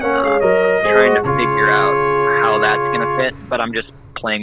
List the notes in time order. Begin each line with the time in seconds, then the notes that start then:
0.00 A#3 C#4 C#5 F#5
0.23 G#3 F5
0.40 F#3 A#4 D#5
0.82 G#3 G#4 C5
1.04 F#4
1.24 C#3 F4 G#4 C#5